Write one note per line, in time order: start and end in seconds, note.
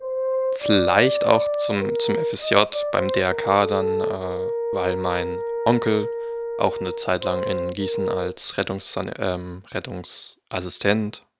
0.00 0.60 C5
0.60 1.78 D5
1.78 2.38 A#4
2.39 2.69 D#5
2.71 2.95 D5
2.95 3.25 C5
3.28 3.58 A#4
3.59 4.19 A4
4.20 7.19 A#4
7.19 7.78 C5
7.78 8.38 A#4